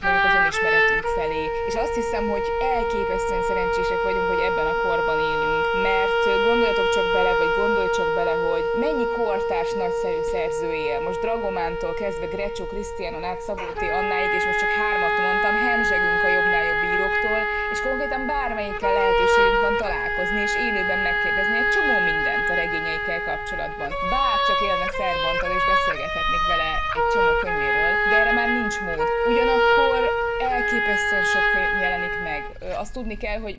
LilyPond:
\new Staff \with { instrumentName = "oboe" } { \time 4/4 \tempo 4 = 59 g'8 a'8 ais'2.~ | ais'1~ | ais'1~ | ais'4. gis'2~ gis'8~ |
gis'2~ gis'8 ais'4 gis'8~ | gis'2.~ gis'8 cis''8~ | cis''8 c''8 cis''8 dis''4 ais'8 gis'4~ | gis'8 ais'4. gis'2 | }